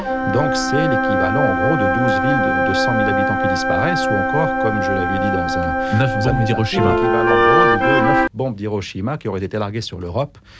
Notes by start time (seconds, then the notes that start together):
0.00 C4 E4 C5 G5
6.72 A3 F4 F5
7.01 G5
7.26 A#3 D5
7.78 C4 E4 C5
8.02 G4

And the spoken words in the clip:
Donc c'est l'équivalent en gros de 12 villes de, 100 000 habitants qui disparaissent, ou encore, comme je l'avais dit dans un... 9 bombes d'Hiroshima. L'équivalent en gros de 2, 9 bombes d'Hiroshima qui auraient été larguées sur l'Europe.